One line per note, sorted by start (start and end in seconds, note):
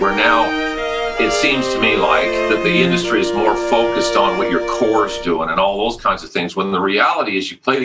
0.00 0.76 D#4
0.00 0.19 G4
0.00 0.38 A#4
0.00 0.76 G5
0.19 0.38 G#4
0.38 1.13 A#4
0.38 1.15 D#5
0.76 1.51 A#3
0.76 1.52 F5
1.15 1.49 G#4
1.15 1.52 D5
1.49 1.90 C4
1.49 2.23 G4
1.49 3.02 C5
1.49 3.02 D#5
1.90 2.23 A#3
2.23 2.60 A3
2.23 5.23 F4
2.63 3.01 F3
3.02 5.27 A#3
3.02 5.28 A#4
3.02 5.28 D5